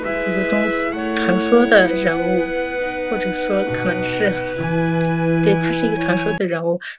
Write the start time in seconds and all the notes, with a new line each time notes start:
0.00 G#3 E4 B4 E5
0.91 A3 C#5 F#5
1.85 B3 B4
2.79 D#4
3.68 B2
4.56 E3 E4 G#5
5.96 C#5